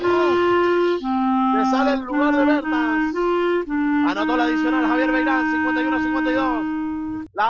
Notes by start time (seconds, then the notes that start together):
0.00 F4
0.99 C4
2.09 D4
2.61 D#4
3.12 F4
3.65 D4
4.14 D#4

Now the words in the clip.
Ruth, que sale en lugar de Bertans. Anotó la adicional Javier Beirán, 51-52. La